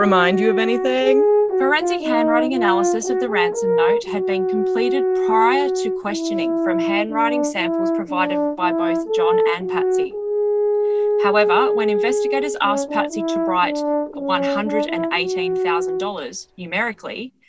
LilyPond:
\new Staff \with { instrumentName = "horn" } { \time 4/4 \tempo 4 = 119 fis'2 gis'4 fis'8 f'8 | dis'4 f'4 fis'8 gis'8 ais'4 | fis'1 | e'2 d'4 e'4 |
d'4 e'4 a'4 fis'4 | gis'1~ | gis'4 cis'8 d'8 e'4 d'4 | cis'4 d'8 e'8 fis'2 | }